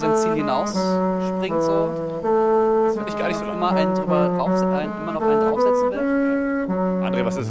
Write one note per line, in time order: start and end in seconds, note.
0.00 0.36 A3
0.37 0.73 G#3
0.73 1.47 F#3
1.47 2.22 E3
2.22 2.94 A3
2.94 3.68 G#3
3.68 4.05 F#3
4.05 4.42 F3
4.44 4.81 F#3
4.81 5.18 G#3
5.18 5.54 A3
5.54 5.91 B3
5.94 6.67 C#4
6.67 7.40 F#3